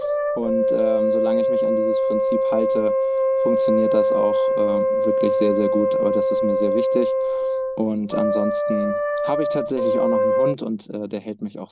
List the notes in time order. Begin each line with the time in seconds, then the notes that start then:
0.00 D5
0.42 C5
8.09 D5
9.74 C5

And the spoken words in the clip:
Und ähm, solange ich mich an dieses Prinzip halte, funktioniert das auch äh, wirklich sehr, sehr gut. Aber das ist mir sehr wichtig. Und ansonsten habe ich tatsächlich auch noch einen Hund und äh, der hält mich auch